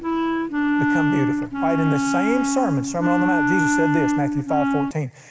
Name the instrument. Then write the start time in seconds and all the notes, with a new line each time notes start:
clarinet
0.00 E4
0.49 D4
1.51 C#4
2.97 D4
4.44 C#4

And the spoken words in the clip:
Become beautiful. Right in the same sermon, Sermon on the Mount, Jesus said this, Matthew 5 14.